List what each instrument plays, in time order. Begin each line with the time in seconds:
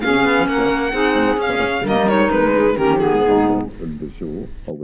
0.00 clarinet C#4, cello C#4, saxophone G#4, violin F5
0.24 cello B3
0.47 cello A#3, saxophone A#4, violin F#5
0.91 cello C4, clarinet D#4, saxophone G#4
1.36 cello C#4, clarinet C#4, violin F5
1.82 cello G3, clarinet A#3, saxophone A#4, violin D#5
2.07 clarinet D#4, violin C#5
2.30 cello G#3, violin B4
2.55 saxophone G#4
2.73 cello D#3, clarinet C#4, saxophone G4, violin A#4
2.98 clarinet B3, violin G#4
3.23 cello G#2, saxophone D#4